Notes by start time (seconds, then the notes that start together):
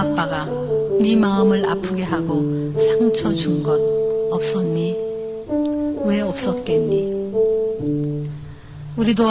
0.00 D4
0.21 C#4
0.47 B3
0.67 A3
0.88 G3
1.35 A3
1.57 G3
1.81 F#3
2.08 E3
2.27 D3
2.74 A3
3.20 E3
3.42 D3
3.63 A3
5.48 D4
5.96 C#4
6.41 B3
6.67 A3
6.87 G3
7.32 A3
7.79 D3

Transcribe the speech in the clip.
아빠가 네 마음을 아프게 하고 상처 준것 없었니? 왜 없었겠니? 우리도